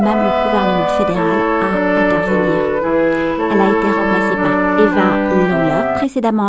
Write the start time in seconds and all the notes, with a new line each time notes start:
0.00 G#3 B3 B4 E5
0.62 D5
1.12 A3 E4 A4 C#5
1.69 F#3 D4 D5
2.22 D3 F#4 B4
2.80 E3 E4 G#4
3.36 A3 A4 C#5
3.95 G3
4.33 F#3 D4 D5
4.91 G3 G4 B4
5.48 C3 C4 E5
5.77 B3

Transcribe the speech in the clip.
même le gouvernement fédéral à intervenir. Elle a été remplacée par Eva Lawler, précédemment